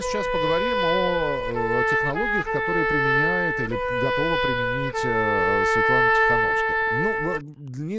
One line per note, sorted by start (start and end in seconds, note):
0.00 1.54 B4
1.54 2.13 A4
2.13 2.44 G#4
2.45 3.69 A4
3.71 4.93 B4
4.93 7.40 A4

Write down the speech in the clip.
сейчас поговорим о, э, технологиях, которые применяет или готова применить Светлана Тихановская. Ну, ни